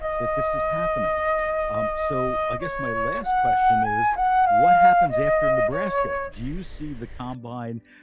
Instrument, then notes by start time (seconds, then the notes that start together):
flute
0.00 D#5
2.60 C#5
3.22 F#5
3.84 G#5
4.16 F#5
4.46 F5
5.09 D#5
5.71 C#5